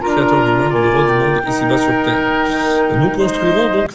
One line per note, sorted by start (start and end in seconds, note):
0.00 0.71 D4
0.00 1.41 F4
0.00 0.70 A#4
0.00 0.71 A#5
0.70 1.42 A#3
0.70 1.40 D5
0.70 1.07 G#5
1.07 3.19 G5
1.43 3.86 D#4
1.43 2.48 D#4
1.43 3.18 A#4
2.48 3.17 D#3
3.17 3.86 G#3
3.17 3.86 C5
3.17 3.86 D#5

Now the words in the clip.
créateur du monde, le roi du monde ici-bas sur terre. Nous construirons donc